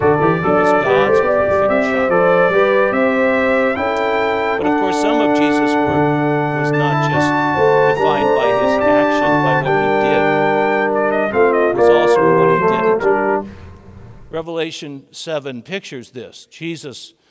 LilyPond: <<
  \new Staff \with { instrumentName = "trumpet" } { \time 4/4 \tempo 4 = 143 d''1 | e''4 d''2 e''4~ | e''4 g''2 fis''4~ | fis''1 |
a''2. ais''4~ | ais''4 a''2 g''4~ | g''2 d''8 dis''8 f''8 dis''8 | d''4 c''2 ais'4 | }
  \new Staff \with { instrumentName = "horn" } { \time 4/4 a'4 d'4 b'8 c''8 d''4~ | d''8 c''4. b'4 c''4~ | c''4 a'2.~ | a'1~ |
a'4 d''4 c''4 ais'8 c''8 | d''2~ d''8 c''8 ais'4~ | ais'2. f'4~ | f'4 g'4 a'4 g'4 | }
  \new Staff \with { instrumentName = "trombone" } { \time 4/4 fis'8 g'8 a'4 g'2~ | g'4 a'4 g'2~ | g'4 e'2 d'4~ | d'1~ |
d'8 e'8 fis'2 d'4 | g'2 fis'4 d'4~ | d'2. c'4 | ais2 a4 d'4 | }
  \new Staff \with { instrumentName = "tuba" } { \time 4/4 d8 e8 fis4 g8 a8 b8 g8 | c'4 f4 g4 c'4~ | c'4 cis'2 d'4~ | d'2 d2~ |
d4 d'4 a4 g8 a8 | ais8 c'8 d'4 d4 g4~ | g2. a4 | ais4 e4 fis4 g4 | }
>>